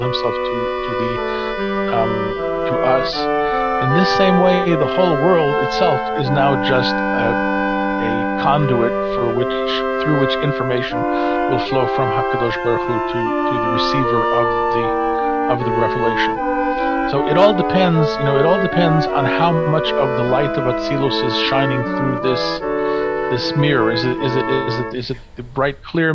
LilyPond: <<
  \new Staff \with { instrumentName = "flute" } { \time 4/4 \tempo 4 = 77 d''2. e''4 | fis''4 g''4 e''4 fis''4 | g''2. d''4 | e''2 f''4 g''4 |
a''2 ais''8 a''8 g''4 | a''4 g''4 fis''4 e''4 | fis''8 e''8 d''4 e''4 cis''4 | d''4 cis''8 b'4. cis''4 | }
  \new Staff \with { instrumentName = "oboe" } { \time 4/4 b'2.~ b'8 cis''8 | d''2 c''2 | b'1 | c''2 b'4 c''4~ |
c''4 d''2. | cis''4 b'4 a'8 b'8 cis''4~ | cis''8 ais'8 b'2 a'4~ | a'8 gis'8 a'4. gis'8 a'4 | }
  \new Staff \with { instrumentName = "clarinet" } { \time 4/4 fis'2 g'2 | a'4 g'2 a'4 | d'2. g'4~ | g'2 f'4 g'4 |
f'2. e'8 d'8 | fis'8 e'8 d'8 e'8 fis'8 gis'8 a'8 g'8 | fis'2 e'2 | d'8 e'8 fis'4 e'2 | }
  \new Staff \with { instrumentName = "bassoon" } { \time 4/4 b4. a8 g8 fis8 e4 | d8 c'8 b4 c'4 a4 | g1 | c'2 d'4 e'4 |
f'8 e'8 d'8 c'8 ais2 | a4 b8 cis'8 d'4 a4 | d'8 cis'8 b8 a8 gis4 a8 cis'8 | fis8 e8 d4 e4 a,4 | }
>>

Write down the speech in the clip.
Himself to to the um, to us. In this same way, the whole world itself is now just a, a conduit for which through which information will flow from Hakadosh Baruch Hu to to the receiver of the of the revelation. So it all depends, you know, it all depends on how much of the light of Atzilus is shining through this this mirror. Is it is it is it is it the bright clear